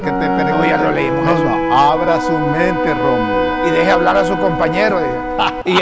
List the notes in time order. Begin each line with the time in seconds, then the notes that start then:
0.00 F#3 C#4 A#4 F#5
0.48 D#4
0.93 E3 E4 B4 G#5
1.89 B3 D#4 F#5